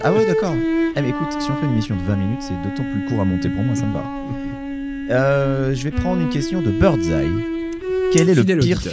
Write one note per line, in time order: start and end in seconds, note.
0.00 0.46 A4
0.48 0.94 E4
0.94 1.89 D4
1.89 5.91 C#4
5.91 6.38 B3
6.38 7.80 E4
7.81 8.27 F#4